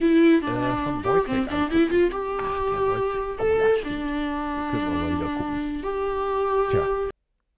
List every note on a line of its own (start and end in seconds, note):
0.01 0.41 E4
0.41 1.04 D4
1.04 1.25 G4
1.26 1.47 C4
1.50 1.70 D4
1.70 1.89 E4
1.89 2.10 F4
2.11 3.38 G4
3.38 3.80 A4
3.84 5.83 D4
5.83 7.09 G4